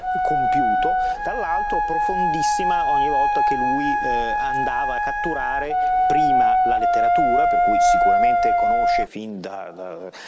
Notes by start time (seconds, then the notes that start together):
0.00 F#5
1.13 G#5
5.67 F#5
6.79 F5